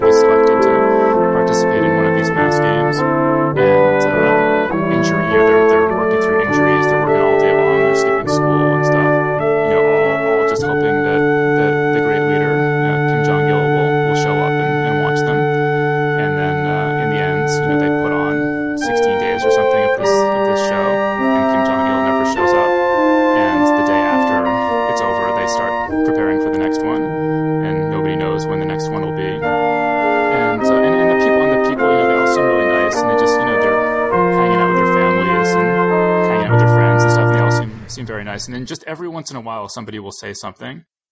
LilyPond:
<<
  \new Staff \with { instrumentName = "trumpet" } { \time 4/4 \tempo 4 = 51 e'4 a'2 b'4 | cis''4 d''4 e''4 d''4 | e''4 fis''2.~ | fis''1 |
g''4 ais''2 a''4~ | a''8. ais''4~ ais''16 g''2~ | g''4 f''4 dis''4 f''8 dis''8 | d''4 c''2 ais'4 | }
  \new Staff \with { instrumentName = "horn" } { \time 4/4 c'2 f'8 e'8 d'4 | e'4 a'8 fis'8 g'4 fis'4 | a'1~ | a'1 |
ais'8 c''8 d''4 e''4 c''4 | d''2 ais'2~ | ais'4. gis'8 g'4 f'4 | ais'2 a'4 f'4 | }
  \new Staff \with { instrumentName = "trombone" } { \time 4/4 a2 d'8 c'8 b8 a8 | g8 a4 d'4 cis'8 d'4~ | d'8 cis'8 d'2.~ | d'1~ |
d'4 g'2 f'4~ | f'2 dis'2~ | dis'4 d'4 dis'4 c'4 | d'8 dis'8 f'8 c'8 f'8 dis'8 d'4 | }
  \new Staff \with { instrumentName = "tuba" } { \time 4/4 a8 g8 f8 e8 d4 g8 fis8 | e8 a8 fis8 d8 a4 d4 | a4 d2.~ | d2. d'4 |
ais8 a8 g4 c'4 f'8 dis'8 | d'8 c'8 ais4 dis'4 dis4~ | dis4 ais4 c'4 a4 | ais4 f2 ais,4 | }
>>